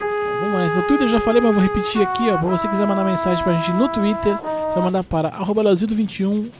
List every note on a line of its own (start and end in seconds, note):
0.00 1.94 G#4
1.94 2.43 F#4
2.48 4.43 E4
4.43 4.90 D#4